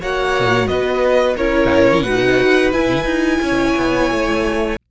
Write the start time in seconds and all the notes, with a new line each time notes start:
0.00 A#3 F#4 C#5 F#5
0.67 B3 B4 D#5
1.36 C#4 E4 A#4 C#5
2.03 D#4 F#4 B4 F#5
2.72 E4 G#5
3.05 D#4
3.41 C#4 C#5
3.76 B3
4.10 A3